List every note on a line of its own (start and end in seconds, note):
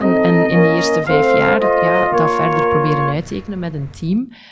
0.00 0.53 C4
0.00 0.50 D#4
0.00 0.52 A4
0.00 1.05 D#5
0.50 1.05 A#3
0.50 1.02 C#4
0.50 1.05 A#4
1.05 2.11 A3
1.05 1.59 C4
1.05 2.11 C5
1.05 1.58 F5
1.59 3.17 F4
1.59 2.12 D#5
2.11 3.16 A#3
2.11 3.16 A#4
2.11 3.18 C#5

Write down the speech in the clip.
En, en in die eerste vijf jaar ja, dat verder proberen uittekenen met een team.